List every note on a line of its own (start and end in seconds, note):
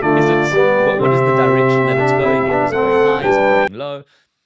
0.00 0.51 D3
0.00 0.49 A3
0.00 0.51 F4
0.00 1.00 D5
0.51 0.99 G3
0.51 0.98 B3
0.51 2.72 G4
0.98 2.22 C3
0.98 1.96 C4
0.98 2.72 E5
1.98 2.22 D4
2.22 2.48 C4
2.22 2.47 E4
2.48 2.69 B3
2.48 2.73 D4
2.69 3.18 A3
2.69 3.22 C4
2.69 3.21 A4
2.69 3.21 F#5
3.21 3.68 G3
3.21 3.68 D4
3.21 3.68 B4
3.21 3.68 G5